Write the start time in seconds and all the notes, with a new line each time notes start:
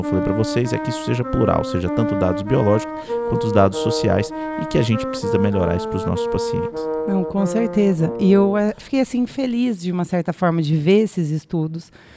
0.00 D4
0.62 D#4
1.21 C4
1.84 D4
2.45 D#4
3.07 A#3
3.71 D#3
4.29 D#4
4.90 C4
5.20 A#3
5.50 A3
6.13 A#3
6.71 D#3
7.35 F3
7.96 A#2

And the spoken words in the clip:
eu falei para vocês, é que isso seja plural, seja tanto dados biológicos quanto os dados sociais e que a gente precisa melhorar isso para os nossos pacientes. Não, com certeza. E eu é, fiquei assim feliz de uma certa forma de ver esses estudos,